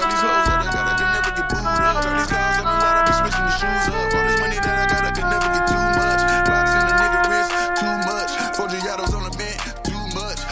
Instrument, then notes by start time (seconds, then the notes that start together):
oboe
0.00 E4
0.64 F#4
1.63 E4
1.94 D4
2.29 G4
2.63 E4
3.30 F#4
3.59 G4
3.92 A4
4.55 G4
5.19 F4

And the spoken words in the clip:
All these hoes that I got, I can never get booed up. All these cars on the lot, I be switching the shoes up. All this money that I got, I can never get too much. Rocks in the nigga wrist, too much. 40 autos on the bench, too much.